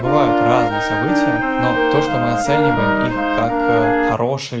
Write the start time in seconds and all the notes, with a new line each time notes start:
0.00 D4 F4 A#4 F5
0.69 D#4 G5
1.05 D4
1.40 C4 C5
1.74 A#3
2.07 G#3 F5
2.44 A#3 D4 A#4
2.75 G3 D#4 D#5
3.09 G#3 C5 F5
3.47 A#3 D4 A#4
3.81 G#4